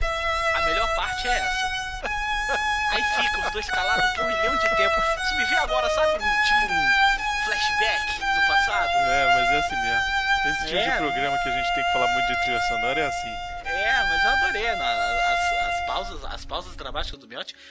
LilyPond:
\new Staff \with { instrumentName = "violin" } { \time 4/4 \tempo 4 = 119 e''2 fis''2 | gis''2.~ gis''16 fis''8.~ | fis''16 e''2 fis''4 dis''8.~ | dis''16 gis''4 g''4 gis''4.~ gis''16~ |
gis''16 g''4 f''2 g''8.~ | g''4~ g''16 f''2~ f''8.~ | f''2. g''4~ | g''4 f''2. | }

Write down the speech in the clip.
A melhor parte é essa. Aí fica os dois calados um porrilhão de tempo. Isso me vê agora, sabe? Um, tipo um flashback do passado. É, mas é assim mesmo. Esse tipo É. de programa que a gente tem que falar muito de trilha sonora é assim. É, mas eu adorei né? as, as pausas, as pausas dramáticas do Miotti,